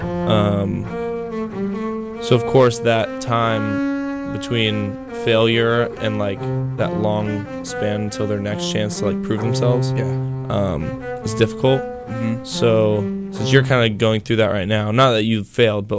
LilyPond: \new Staff \with { instrumentName = "double bass" } { \time 4/4 \tempo 4 = 139 f2 ais4 a8 g8 | a4 ais2 c'4 | cis'2~ cis'8. c'4 ais16~ | ais8. gis8 ais8 c'4 c4 f16~ |
f8. d'8 c'8 b4 c'4 f16~ | f8. g4 c2~ c16~ | c4 c'8 b8 a4 b4 | c'4 f4 g4 c4 | }